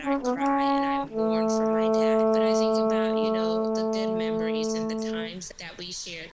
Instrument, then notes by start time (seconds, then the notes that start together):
saxophone
0.00 C#4
0.21 B3
0.35 C#4
1.07 A3